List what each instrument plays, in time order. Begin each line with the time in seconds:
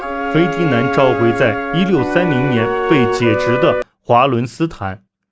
0.00 bassoon C#4, viola G#4, trumpet C#5, flute F5
1.91 bassoon D4, viola F#4, trumpet B4, flute F#5
2.55 bassoon A#3, trumpet C#5
3.20 bassoon B3, trumpet B4, flute D5